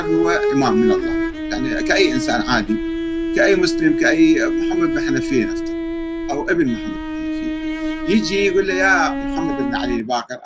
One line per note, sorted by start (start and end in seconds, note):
0.00 0.65 G#4
0.65 0.99 F#4
0.99 1.32 E4
1.32 2.66 D#4
2.67 6.65 E4
6.65 8.65 D#4
8.68 10.00 C#4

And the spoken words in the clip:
هو إمام من الله. يعني كأي إنسان عادي كأي مسلم كأي محمد بن حنفية نفترض أو ابن محمد بن حنفية. يجي يقول له يا محمد بن علي الباكر